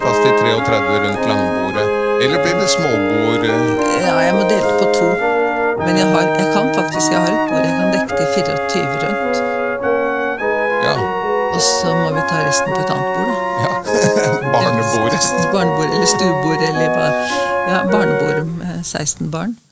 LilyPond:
<<
  \new Staff \with { instrumentName = "trumpet" } { \time 4/4 \tempo 4 = 104 c''4 f''4 gis''2 | f''2 g''2 | f''2 g''2 | ais''4 gis''4 f''2~ |
f''4 fis''4 gis''4 ais''4~ | ais''4 gis''4 ais''2 | gis''8 fis''8 gis''2 ais''4~ | ais''4 gis''2 fis''4 | }
  \new Staff \with { instrumentName = "horn" } { \time 4/4 gis'2. c''4 | cis''4 ais'2 c''4~ | c''4 ais'2. | dis''2 cis''2~ |
cis''2 b'4 ais'8 b'8 | cis''1 | c''4 cis''2~ cis''8 b'8 | cis''8 ais'8 dis''4 cis''2 | }
  \new Staff \with { instrumentName = "trombone" } { \time 4/4 dis'4 cis'4 dis'4 gis'4~ | gis'2 g'8 f'8 dis'4~ | dis'4 d'4 dis'2 | fis'4 dis'4 gis'2~ |
gis'4 cis'4 dis'8 f'8 fis'4~ | fis'4 f'4 fis'4 f'4 | dis'4 f'2 fis'4~ | fis'2 f'4 ais'4 | }
  \new Staff \with { instrumentName = "tuba" } { \time 4/4 gis4 cis'4 c'4 gis4 | cis'4 d'4 dis'8 d'8 c'8 ais8 | gis4 ais4 dis2 | dis'4 c'4 cis'2 |
b4 ais4 gis4 fis8 gis8 | ais8 b8 cis'4 fis2 | gis4 cis4 cis'8 b8 ais8 gis8 | fis4 b4 cis'4 fis4 | }
>>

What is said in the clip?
plass til 33 rundt langbordet. Eller blir det småbord? eh? Ja, jeg må dele det på to. Men jeg, har, jeg kan faktisk, jeg har et bord jeg kan dekke til 24 rundt. Ja. Og så må vi ta resten på et annet bord, da. ja. Barnebordet. Barnebord eller stuebord eller hva. Ja, barnebordet med 16 barn.